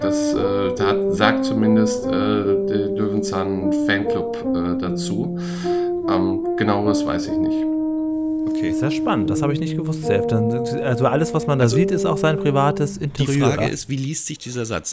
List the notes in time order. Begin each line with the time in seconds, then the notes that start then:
0.00 D4
0.38 B3
0.78 G3
1.20 C4
1.61 B3
2.02 C4
2.43 G3
3.61 D4
4.04 A#3
4.43 C4
4.83 F3
5.63 F4
6.03 E4
6.42 F4
6.84 D4
7.27 D#4
9.23 D#3
10.02 A#3
11.69 G3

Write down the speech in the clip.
Das äh, da hat, sagt zumindest äh, der Löwenzahn Fanclub äh, dazu. Ähm, genaueres weiß ich nicht. Okay. Ist ja spannend, das habe ich nicht gewusst. Dann, also alles, was man da sieht, ist auch sein privates Die Interieur. Frage ist, wie liest sich dieser Satz?